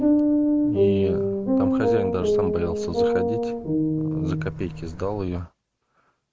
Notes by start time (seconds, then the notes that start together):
0.00 D4
0.74 G3
1.46 C4
1.82 A#3
2.20 G#3
2.94 A#3
3.64 D#3